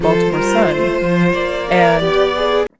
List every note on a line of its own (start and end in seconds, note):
0.00 0.33 F3
0.00 1.66 F4
0.00 0.32 A4
0.00 1.32 C5
0.32 0.67 G3
0.32 0.65 A#4
0.68 1.01 A3
0.68 1.68 C5
1.01 1.32 F3
1.32 1.99 A#3
1.32 2.65 D5
1.68 1.99 A#4
1.68 1.98 A#4
1.98 2.66 B3
1.98 2.33 G4
1.98 2.65 D5
2.36 2.67 G#4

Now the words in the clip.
Baltimore Sun, and